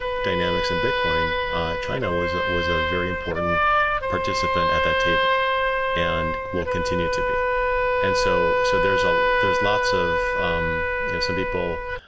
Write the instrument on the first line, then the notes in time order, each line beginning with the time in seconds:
oboe
0.00 B4
2.02 C5
3.35 D5
4.01 C5
6.65 B4